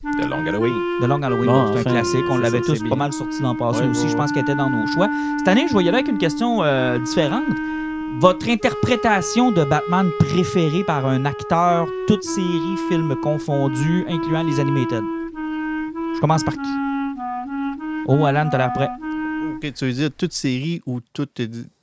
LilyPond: \new Staff \with { instrumentName = "clarinet" } { \time 4/4 \tempo 4 = 98 d'8 dis'8 f'4 g'4 f'4~ | f'8 dis'16 d'16 dis'4 d'2~ | d'2. dis'4~ | dis'2 gis'2~ |
gis'2. fis'4 | e'2 dis'4 e'4~ | e'4 dis'4 e'8 dis'8 cis'4 | b8 cis'8 dis'8 cis'8 b4 dis'4 | }